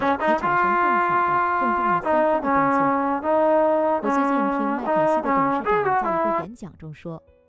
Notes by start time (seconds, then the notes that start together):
0.00 C#4
0.20 D#4
0.42 F4
2.03 D#4
2.42 C#4
3.22 D#4
4.02 C#4
4.86 D#4
5.23 C#4
5.64 G#4
5.84 F#4
6.04 E4